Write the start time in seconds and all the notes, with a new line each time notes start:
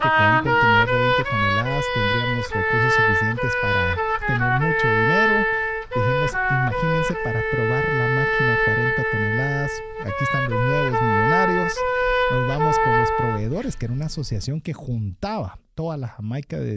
0.00 D#4
0.45 A#4
0.86 B4
1.24 C#5
1.64 B4
2.51 A4
3.37 B4
3.96 A4
4.21 G#4
4.39 F#4
4.59 A4
5.91 B4
6.32 F#4
6.71 B4
7.12 A4
10.07 C#5
10.50 B4
10.91 A4
11.75 B4
12.58 A4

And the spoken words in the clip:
Que con un contenedor de 20 toneladas tendríamos recursos suficientes para tener mucho dinero Dijimos, imagínense para probar la máquina 40 toneladas. Aquí están los nuevos millonarios. Nos vamos con los proveedores, que era una asociación que juntaba toda la Jamaica de